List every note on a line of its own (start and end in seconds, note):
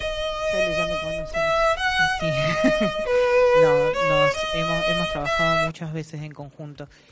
0.00 1.31 D#5
1.33 1.76 E5
1.76 2.19 F#5
2.19 3.06 D#5
3.06 3.93 B4
3.93 4.34 C#5
4.34 5.21 D#5
5.25 5.69 E5